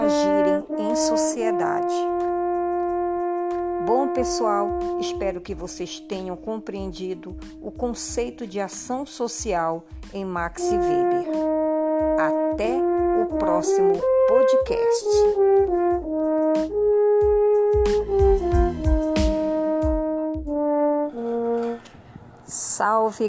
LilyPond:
\new Staff \with { instrumentName = "horn" } { \time 4/4 \tempo 4 = 88 d'4 dis'4 f'2~ | f'1 | dis'1~ | dis'2.~ dis'8 f'8~ |
f'8 dis'2 f'4 dis'8 | g'8 c''4 ais'8 gis'8 g'8 f'8 dis'8~ | dis'8 gis'2 g'8 f'8 dis'8~ | dis'2 d'4 ais4 | }